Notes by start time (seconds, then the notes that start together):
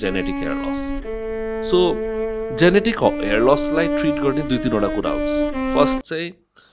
0.00 C#4
1.04 A3
3.03 D4
4.50 D#4
5.04 D4
5.52 C4